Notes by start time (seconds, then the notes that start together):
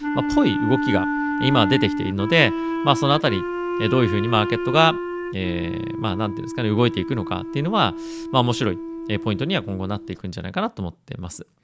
0.00 D4
2.15 E4
3.24 F4
5.35 E4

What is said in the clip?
まあ、ぽい動きが今出てきているので、まあ、そのあたり、どういうふうにマーケットが、えー、まあ、なんていうんですかね、動いていくのかっていうのは、まあ、面白いポイントには今後なっていくんじゃないかなと思ってます。